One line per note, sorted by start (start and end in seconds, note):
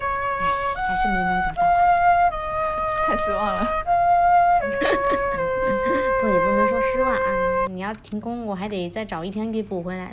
0.00 0.75 C#5
0.75 1.52 F#5
1.56 2.30 F5
2.30 3.84 D#5
3.84 4.60 F5
4.60 5.37 C#5
5.37 7.67 C5